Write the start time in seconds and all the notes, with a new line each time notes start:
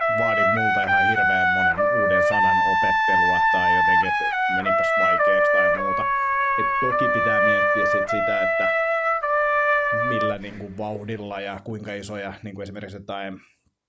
0.00 E5
0.56 F#5
0.87 G5
1.15 F#5
1.76 D5
2.31 A5
4.04 G#5
4.32 F#5
4.65 E5
5.18 D5
5.77 C#5
6.91 D5
8.07 E5
9.22 D5